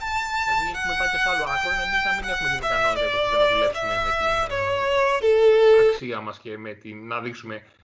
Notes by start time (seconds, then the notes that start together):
0.00 A5
0.74 F#5
1.46 G5
2.23 F#5
2.62 E5
2.95 D5
3.74 E5
4.49 C#5
5.21 A4